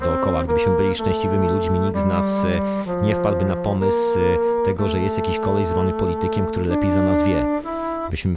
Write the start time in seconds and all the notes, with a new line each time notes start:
0.00 C4
0.47 A#3
0.97 A3
1.92 G3
2.85 F3
3.79 A#3
4.77 A3
6.67 D4
7.64 E4